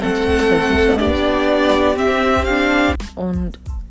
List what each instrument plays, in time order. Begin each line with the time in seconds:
0.00 cello A3, viola C4, violin A4 F#5
0.97 cello B3, viola D4, violin G4 D5
1.95 viola C4, cello C4, violin E5
2.44 viola D4, violin F5